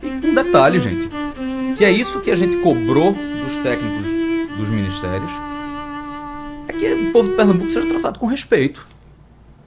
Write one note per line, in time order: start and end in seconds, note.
0.02 0.22 C4
0.22 0.43 E4
0.43 0.65 F4
0.65 0.88 B3
0.90 1.11 E4
1.11 1.33 D4
1.36 1.77 C4
1.77 1.99 A4
2.02 2.24 G4
2.24 2.69 F4
2.70 3.14 E4
3.14 4.03 D4
4.03 4.47 E4
4.47 6.71 D4
6.72 7.14 E4
7.14 7.59 F#4
7.60 8.04 E4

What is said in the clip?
E com um detalhe, gente, que é isso que a gente cobrou dos técnicos dos ministérios, é que o povo de Pernambuco seja tratado com respeito.